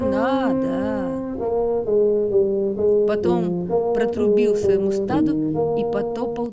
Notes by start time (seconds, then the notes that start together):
0.00 C4
1.39 A#3
1.85 G#3
2.30 G3
2.77 G#3
3.22 F3
3.69 A#3
4.15 G#3
4.62 G3
5.09 D#3
5.54 A#3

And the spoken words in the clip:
надо? Потом протрубил своему стаду и потопал